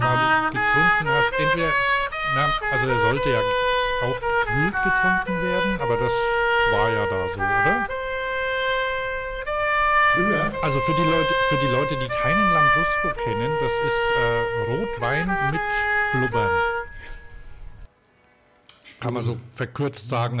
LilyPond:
\new Staff \with { instrumentName = "oboe" } { \time 4/4 \tempo 4 = 114 dis'4 gis'4 ais'8 c''8 cis''4 | dis''4 gis'8 ais'8 b'2 | ais'8 gis'8 fis'4 b'4 ais'4~ | ais'2 g'4 c''4~ |
c''2 d''2 | c''2. d''4~ | d''4 ais'2.~ | ais'8 gis'8 g'8 gis'4. ais'4 | }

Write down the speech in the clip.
quasi getrunken hast. Entweder, na, also der sollte ja auch gekühlt getrunken werden, aber das war ja da so, oder? Früher? Also für die Leute, für die Leute, die keinen Lambrusco kennen, das ist äh, Rotwein mit Blubbern. Kann man so verkürzt sagen.